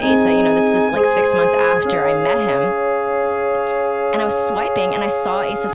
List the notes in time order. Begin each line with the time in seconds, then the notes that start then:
0.00 C4 D#4 G#4 G#5
0.92 G#3 G#4 C5
1.83 C#4 C#5 F5